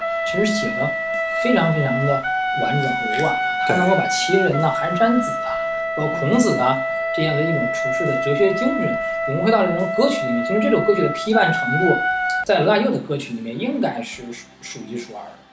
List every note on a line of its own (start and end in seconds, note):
0.00 2.23 E5
2.23 4.49 F#5
4.51 11.31 E5
11.31 12.44 F#5